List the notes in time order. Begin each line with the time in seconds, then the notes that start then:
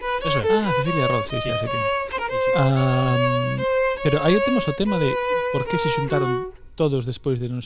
0.00 B4
0.21 C#5
0.42 A4
0.64 B4
0.85 C#5
1.29 D#5
1.66 C#5
2.11 C5
2.18 A#4
2.28 C5
2.75 C#5
3.57 C5
3.97 C#5
4.85 B4
5.65 A#4
6.09 F#4